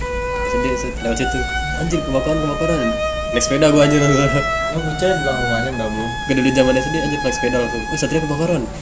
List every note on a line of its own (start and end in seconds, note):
0.00 0.94 B4
0.97 1.92 F#5
1.92 3.80 D#5
3.80 4.75 E5
4.77 5.71 F#5
5.71 8.57 G#5